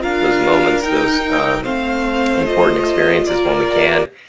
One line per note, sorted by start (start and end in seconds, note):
0.00 0.83 D4
0.00 0.81 F4
0.00 1.62 A#4
0.00 0.81 F5
0.81 1.62 D#4
0.81 1.64 D#4
0.81 1.62 G5
1.62 3.26 A3
1.62 2.45 C4
1.62 3.24 C5
1.62 2.45 F5
2.45 4.06 F4
2.45 3.26 D#5
3.26 4.06 A#3
3.26 4.06 A#4
3.26 4.06 D5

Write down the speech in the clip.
those moments, those um, important experiences when we can